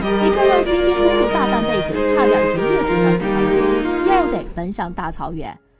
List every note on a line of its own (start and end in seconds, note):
0.00 0.32 G3
0.00 0.64 G4
0.00 0.34 A#4
0.00 0.64 D#5
0.34 0.64 A3
0.34 0.65 C5
0.64 0.95 A#3
0.64 1.28 F4
0.64 1.91 A#4
0.64 1.28 D5
0.98 1.30 G#3
1.28 1.60 G3
1.28 3.18 D#4
1.28 1.91 D#5
1.60 1.92 D#3
1.91 2.53 G#3
1.91 2.54 G#4
1.91 2.57 C5
2.53 2.85 D#3
2.53 2.86 G4
2.53 3.20 A#4
2.87 3.20 F3
2.87 3.18 F4
3.18 3.51 G3
3.18 4.45 A#3
3.18 4.46 D#4
3.18 3.83 G4
3.51 3.81 G#3
3.81 4.44 A#3
3.81 4.46 F4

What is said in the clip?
李克用辛辛苦苦大半辈子，差点一夜回到解放前，又得奔向大草原。